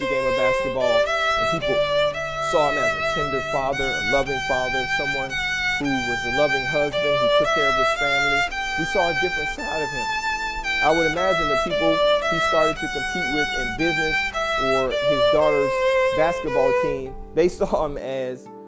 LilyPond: \new Staff \with { instrumentName = "violin" } { \time 4/4 \tempo 4 = 113 c''4. d''8 e''4 d''4 | e''2. fis''4 | g''2 fis''4 g''4~ | g''4 d''4 e''4 f''4 |
g''2 a''2 | g''8 fis''8 e''4 d''4 e''4 | fis''2 g''4 e''4 | d''4 c''2 b'4 | }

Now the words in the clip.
the game of basketball, and people saw him as a tender father, a loving father, someone who was a loving husband who took care of his family. We saw a different side of him. I would imagine the people he started to compete with in business or his daughter's basketball team, they saw him as